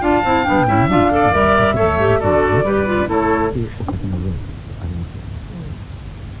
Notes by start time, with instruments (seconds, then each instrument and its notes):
0.00 bassoon D4, clarinet F4, oboe F5, flute A5
0.24 bassoon C4, clarinet E4
0.43 bassoon B3, clarinet D4, flute G5
0.67 bassoon C#4, clarinet E4, oboe E5
0.88 bassoon D4, clarinet F4, flute F5
1.10 clarinet A4, oboe D5
1.31 bassoon G3, clarinet A#4, flute E5
1.75 bassoon A3, clarinet A4, oboe C#5
1.99 clarinet G4
2.19 bassoon D3, clarinet F#4, oboe A4, flute D5
2.63 bassoon G3, clarinet G4, oboe B4
2.86 clarinet F4
3.05 bassoon A3, clarinet E4, oboe A4, flute C#5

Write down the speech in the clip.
でも日本ってすでに100年200年もっとさ でお酒の文化ってありますよね